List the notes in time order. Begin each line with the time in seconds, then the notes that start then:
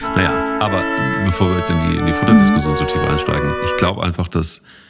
0.00 A3 C#4 E4 A4
0.64 C#4 E4 A4 E5
1.29 A3 A4 C#5
1.95 D4 D5 F#5
2.60 A#3 F#4 C#5
3.25 B3 B4 D5